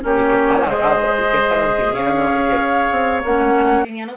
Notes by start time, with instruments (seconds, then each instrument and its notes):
0.00 bassoon A#3, clarinet C#4, oboe G4, flute C#5
0.65 bassoon G#3, clarinet G#4, oboe C5, flute D#5
1.92 bassoon C#4, oboe C#5, flute F5
2.91 bassoon C4
3.24 bassoon A#3, clarinet C#4, flute F#5